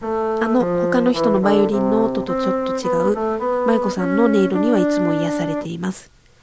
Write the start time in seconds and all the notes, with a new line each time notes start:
0.01 A3
0.59 F3
1.13 E3
1.41 D3
1.70 C3
2.26 C4
2.82 B3
3.14 A3
3.38 B3
3.96 C#4
4.52 D4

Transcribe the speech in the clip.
あの他の人のバイオリンの音とちょっと違う舞子さんの音色にはいつも癒されています。